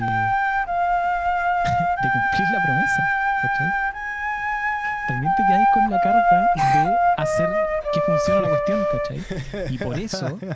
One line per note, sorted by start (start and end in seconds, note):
0.00 0.65 G5
0.66 1.96 F5
1.96 3.91 G5
3.92 5.22 G#5
5.23 5.88 G5
5.90 6.55 F5
6.56 6.84 G5
6.84 7.17 F5
7.17 7.82 D#5
7.83 9.14 D5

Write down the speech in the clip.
de, cumplir la promesa, ¿cachai? También te quedáis con la carga de hacer que funcione la cuestión, ¿cachai? Y por eso,